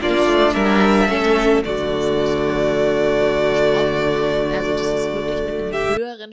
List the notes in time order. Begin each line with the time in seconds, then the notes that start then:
0.00 A#3 D4 F4 D5
0.26 A3
0.53 G3 A#4 E5
1.08 A3 C#4 A4
1.63 D3 A3 F#4 D5
5.70 G4 E5